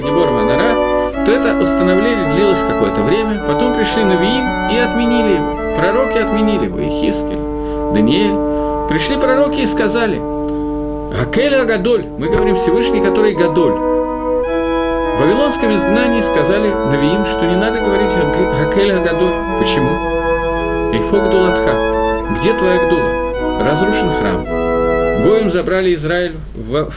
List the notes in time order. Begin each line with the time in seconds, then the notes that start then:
0.00 B3 D4 G#4 D5
0.57 F#4
1.10 C#4 E4 E5
2.22 A3 A4
3.31 D3 D4 F#5
3.87 E3
4.44 F#3
5.00 D3
5.56 A3 E5
6.13 C#4
6.67 D3 D4 F#5
12.21 A#3 F#4
12.78 C#4
13.30 B3 D#4 B4
14.43 E4 G#5
15.02 D#4
15.57 C#4 C#5
16.11 B3
16.64 A3 F#5
17.76 D#4 B4
18.88 G#3 E4 G#5
19.45 F#3 A4
20.00 E3 B4
20.57 G#4
21.11 A3 C#5 F#5
21.69 G#5
21.93 A5
22.21 B3 B4 G#5
23.33 B2 D#4 F#5
23.88 A4
24.44 E3 B3 G#4 E5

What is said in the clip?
Гибор Ванара, то это установление длилось какое-то время, потом пришли Навиим и отменили его. Пророки отменили его, и Хискель, Даниэль. Пришли пророки и сказали, Акель Агадоль, мы говорим Всевышний, который Гадоль. В Вавилонском изгнании сказали Навиим, что не надо говорить Акель Агадоль. Почему? Эйфок. Где твоя Гдула? Разрушен храм. Гоем забрали Израиль в,